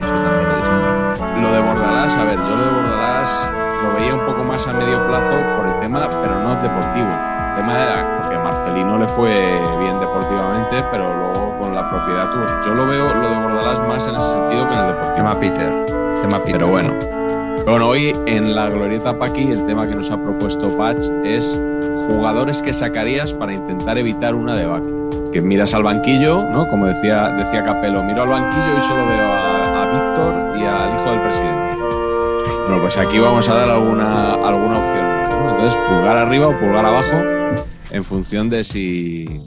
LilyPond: <<
  \new Staff \with { instrumentName = "flute" } { \time 4/4 \tempo 4 = 51 d'4 a'4 b'4 cis''4 | b'8 a'8 gis'2 fis'4~ | fis'2 d''4 cis''4 | fis''4 e''2 fis''4~ |
fis''1~ | fis''2 f''2 | g''4 f''2 d''4~ | d''8 dis''8 f''2 c''8 d''8 | }
  \new Staff \with { instrumentName = "oboe" } { \time 4/4 d'4 cis'8 fis'8 e'2 | fis'4 e'2. | dis'2 e'2 | d'4 a'2.~ |
a'1~ | a'1 | c''2 a'4 ais'4~ | ais'4. a'8 ais'4 a'4 | }
  \new Staff \with { instrumentName = "clarinet" } { \time 4/4 fis8 g8 a8 d'8 cis'8 b8 a8 gis8 | fis4 b2.~ | b2. a4~ | a8 b8 cis'8 d'8 e'8 cis'8 d'4~ |
d'1~ | d'1 | dis'4 c'4 f'2 | g'4 f'2~ f'8 d'8 | }
  \new Staff \with { instrumentName = "bassoon" } { \time 4/4 d8 e8 fis4 gis4 a4 | dis4 e8 fis8 gis8 a8 b4~ | b2 gis4 a4 | d4 a8 b8 cis'8 a8 d'4~ |
d'4 d2.~ | d2. d'4 | c'4 a4 f4 ais4 | g4 d8 c8 d8 dis8 f4 | }
>>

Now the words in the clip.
Eso también lo dijimos. Lo de Bordalás, a ver, yo lo de Bordalás lo veía un poco más a medio plazo por el tema, pero no deportivo. Tema de la- porque Marcelino le fue bien deportivamente, pero luego con la propiedad tuvo. Yo lo veo lo de Bordalás más en ese sentido que en el deportivo. Tema Peter. Tema Peter. pero bueno. ¿no? Pero bueno, hoy en la Glorieta Paqui, el tema que nos ha propuesto Patch es jugadores que sacarías para intentar evitar una debacle. Que miras al banquillo, ¿no? Como decía, decía Capello, miro al banquillo y solo veo a, a Víctor y al hijo del presidente. Bueno, pues aquí vamos a dar alguna, alguna opción más, ¿no? Entonces, pulgar arriba o pulgar abajo en función de si,